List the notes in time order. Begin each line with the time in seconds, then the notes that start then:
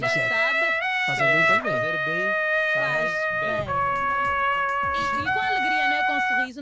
0.02 E5
0.81 F#5
1.19 E5
1.63 D#5
3.66 C#5
5.25 F#5